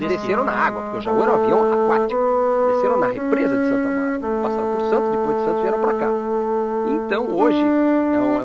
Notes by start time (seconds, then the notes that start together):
0.00 G#3
1.04 A3
2.09 B3
3.14 C#4
4.21 A3
7.36 D4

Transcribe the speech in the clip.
desceram na água, porque o Jaú era um avião aquático. Desceram na represa de Santa Amaro. Passaram por Santos, depois de Santos vieram para cá. Então hoje é um, é